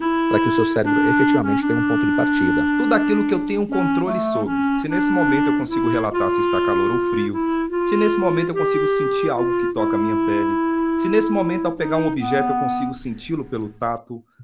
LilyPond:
\new Staff \with { instrumentName = "clarinet" } { \time 4/4 \tempo 4 = 148 e'2 d'4. cis'8 | d'1~ | d'4 cis'4 a4 cis'4 | d'2 e'4 f'4~ |
f'2 e'4 f'4~ | f'4 g'2 f'4 | e'1~ | e'4 dis'4 b2 | }